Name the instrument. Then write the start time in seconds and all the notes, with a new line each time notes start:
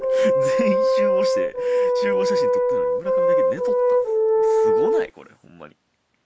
horn
0.00 C5
1.53 B4
3.04 C5
3.56 B4
4.04 A4